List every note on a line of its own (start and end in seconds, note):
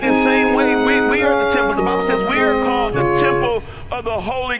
0.00 1.18 C4
0.00 1.17 D#4
0.00 1.76 G#4
0.00 0.58 G#5
0.58 1.16 F#5
1.17 2.04 C#4
1.17 1.76 C#4
1.17 1.75 F5
1.76 2.33 F#3
1.76 2.34 A#4
1.76 2.92 D#5
2.04 2.18 C4
2.21 2.32 A#3
2.32 2.92 G#3
2.32 2.90 C4
2.32 3.53 G#4
2.92 3.51 C#3
2.92 3.50 F4
2.92 3.50 C#5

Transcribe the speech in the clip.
the same way we, we are the temples. The Bible says we are called the temple of the Holy